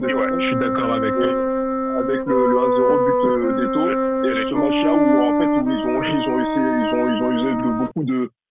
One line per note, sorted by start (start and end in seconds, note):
0.00 2.25 C4
2.25 3.39 B3
3.39 4.52 C4
4.52 5.64 D4
5.64 7.90 D#4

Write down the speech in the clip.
de ouais, Je suis d'accord avec toi. Avec le, le 1-0 but euh, d'Eto. Et ce match-là où, en fait, où ils ont, ils ont essayé, ils ont, ils ont usé de beaucoup de,